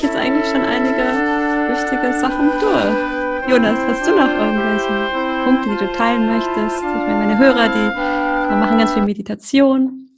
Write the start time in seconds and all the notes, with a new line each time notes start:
0.00 C#4 E4 A4 E5
1.13 D4 F#5
2.25 B4 G5
2.32 B3
3.41 C4 E4 C5
3.99 D4 F4
4.54 E4 G4
5.10 C4 E4
5.66 F4 A5
6.27 E4
6.81 D4 F5
7.35 C4 E4
7.93 B3 D4 G5
8.48 E5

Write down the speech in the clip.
jetzt eigentlich schon einige wichtige Sachen durch. Jonas, hast du noch irgendwelche Punkte, die du teilen möchtest? Ich meine, meine Hörer, die äh, machen ganz viel Meditation,